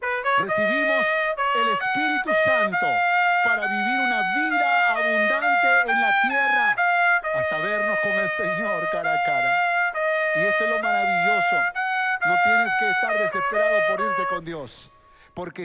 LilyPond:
\new Staff \with { instrumentName = "trumpet" } { \time 4/4 \tempo 4 = 133 b'8 cis''8 dis''2 cis''4 | fis''4 dis''4 f''2 | fis''2 f''4 dis''4 | f''4 g''4 gis''4 f''4 |
dis''1 | f''2 dis''2 | f''2 fis''4 f''4 | fis''4 dis''8 cis''8 dis''4 cis''4 | }